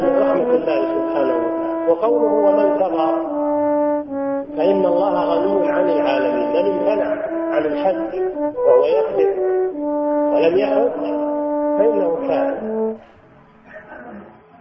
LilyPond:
\new Staff \with { instrumentName = "horn" } { \time 4/4 \tempo 4 = 148 cis'4 b8 e'2~ e'8~ | e'4 d'2 e'4 | d'2 cis'4 d'4~ | d'1~ |
d'2 e'4 d'8 e'8 | fis'8 d'8 b'4 a'8 g'8 fis'4 | d'2 cis'4 d'4~ | d'2 cis'4 a4 | }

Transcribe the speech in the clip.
من رحمة الله سبحانه وتعالى. وقوله ومن كفر فإن الله غني عن العالمين. من امتنع عن الحج وهو يقدر ولم يحج فإنه كافر.